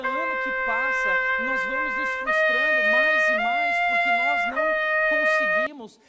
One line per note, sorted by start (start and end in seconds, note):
0.03 2.25 C5
2.25 3.38 D#5
3.38 4.51 F5
4.55 5.67 D#5